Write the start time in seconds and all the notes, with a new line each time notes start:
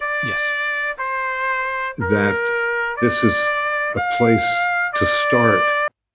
0.00 D5
0.98 C5
2.00 A#4
2.96 D5
3.96 F5
4.92 D5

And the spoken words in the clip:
Yes. that this is a place to start